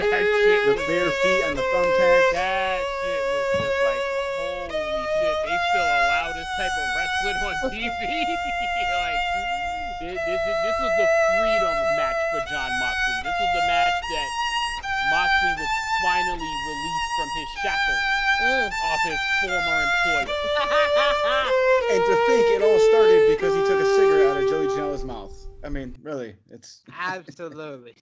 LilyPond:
\new Staff \with { instrumentName = "violin" } { \time 4/4 \tempo 4 = 77 gis'4 cis''4 c''4 cis''4~ | cis''2 dis''4 f''4 | fis''2 f''2~ | f''4 e''2. |
fis''4 f''4 ais''4 g''4 | a''4 ais''4. g''4. | a''8 g''8 f''4 d''4. c''8 | ais'4 a'4 g'2 | }